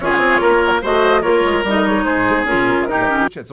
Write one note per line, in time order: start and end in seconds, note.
0.00 0.18 C#4
0.00 0.83 F4
0.00 0.40 G#4
0.00 0.82 C#5
0.18 0.39 C4
0.40 0.81 A#3
0.40 0.81 A#4
0.81 1.23 A3
0.81 1.22 F#4
0.81 1.21 C5
0.81 1.22 D#5
1.21 1.43 A#3
1.21 1.63 F4
1.21 2.03 A#4
1.21 1.63 C#5
1.44 1.63 G#3
1.63 2.04 G3
1.63 2.47 D#4
1.63 1.86 D#5
1.86 2.04 C#5
2.04 2.44 G#3
2.04 2.87 G#4
2.04 2.45 C5
2.44 2.85 C#4
2.44 2.88 F4
2.44 3.28 A#4
2.88 3.28 D#4
2.88 3.09 D#4
2.88 3.28 G4
3.09 3.28 C#4